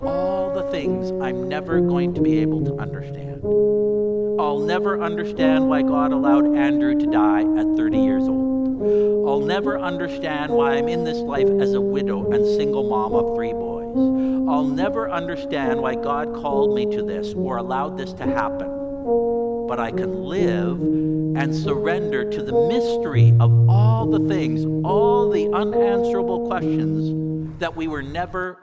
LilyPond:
\new Staff \with { instrumentName = "tuba" } { \time 4/4 \tempo 4 = 70 cis'4 fis4 f8 dis8 cis4 | gis2~ gis16 c'4 d'8.~ | d'16 dis'4 c'4 gis4 cis'8.~ | cis'16 ais4 g4 gis4 ais8.~ |
ais16 c'4 cis'4 ais4 gis8.~ | gis16 fis4 cis'4 ais4 fis8 f16~ | f16 dis4 gis4 ais8. ais,4 | dis4 gis4 ais4 dis4 | }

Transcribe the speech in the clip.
all the things I'm never going to be able to understand. I'll never understand why God allowed Andrew to die at 30 years old. I'll never understand why I'm in this life as a widow and single mom of three boys. I'll never understand why God called me to this or allowed this to happen. But I can live and surrender to the mystery of all the things, all the unanswerable questions that we were never